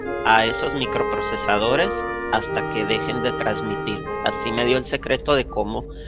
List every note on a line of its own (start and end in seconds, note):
0.00 0.80 C#4
0.00 0.41 F4
0.00 0.40 G#4
0.00 0.83 F5
0.42 0.82 G4
0.42 0.82 A#4
0.80 1.60 G#3
0.80 1.62 G#4
0.80 1.61 C5
0.80 1.63 D#5
1.61 2.43 A#3
1.61 2.45 F4
1.61 4.01 A#4
1.61 2.40 D5
2.40 4.03 D#3
2.40 4.03 G4
2.40 4.79 D#5
4.03 4.84 G#3
4.03 4.83 G#4
4.03 4.85 C5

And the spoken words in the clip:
a esos microprocesadores hasta que dejen de transmitir. Así me dio el secreto de cómo